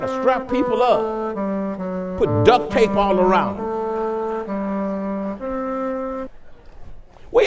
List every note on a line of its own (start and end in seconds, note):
0.00 0.45 C4
0.47 0.90 B3
0.90 1.34 A3
1.34 1.77 G3
1.77 2.22 F#3
2.22 2.67 D3
2.68 3.56 G3
3.56 4.45 A3
4.46 5.36 G3
5.39 6.27 C4